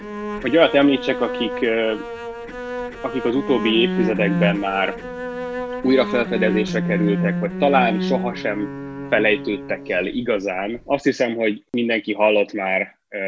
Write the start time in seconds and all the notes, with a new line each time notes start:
0.00 G#3
0.42 A#3
0.81 B3
1.65 A#3
2.50 B3
2.93 A#3
3.34 G#3
3.74 F#3
4.17 F3
4.55 A#3
5.01 B3
5.83 G#3
6.25 F#3
6.67 F3
7.49 F#3
8.31 C#3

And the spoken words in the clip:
Hogy olyat említsek, akik, akik az utóbbi évtizedekben már újra felfedezésre kerültek, vagy talán sohasem felejtődtek el igazán. Azt hiszem, hogy mindenki hallott már